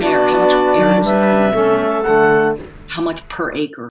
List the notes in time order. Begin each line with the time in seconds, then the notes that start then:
0.00 B3 D4 F#4 D5
0.78 F#3
1.01 G3 B4 E5
1.53 A3 C#4 A4
2.03 D3 A3 F#5